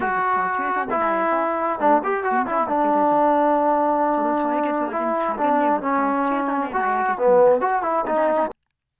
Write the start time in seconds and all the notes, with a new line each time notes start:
0.00 F#4
0.90 E4
1.79 D4
2.03 G4
2.23 F#4
2.46 E4
2.68 D4
4.92 E4
5.37 D4
5.81 C#4
6.73 F#4
7.17 B3
7.61 F#4
7.82 E4
8.05 D#4